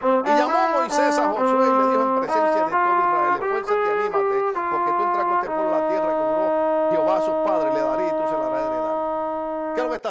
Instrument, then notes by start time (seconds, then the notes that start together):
trombone
0.01 C4
0.24 D4
0.47 E4
0.90 D4
1.36 C4
2.28 D#4
2.71 F4
3.41 G4
3.67 G#4
4.11 G4
4.55 F4
5.46 D#4